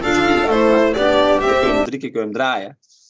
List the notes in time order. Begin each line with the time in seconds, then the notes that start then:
0.00 D4 F4 A4 F5
0.48 A3 E4 C5
0.93 B3 D4 G4 D5
1.40 C4 E5
1.64 D4